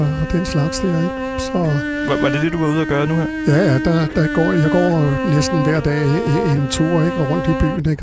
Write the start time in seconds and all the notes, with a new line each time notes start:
0.00 C4
1.66 D4
2.45 D#4
4.12 D4
4.92 C4
5.77 A#3
6.56 C4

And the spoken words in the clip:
Og, og den slags der, ikke? Så, var, var det det, du var ude at gøre nu her? Ja, ja der, der går, jeg går næsten hver dag en tur ikke? rundt i byen, ikke?